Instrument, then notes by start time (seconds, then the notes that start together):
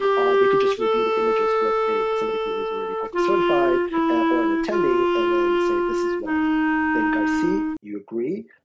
clarinet
0.00 G4
0.77 A4
3.13 F4
3.89 E4
4.68 F4
6.22 D#4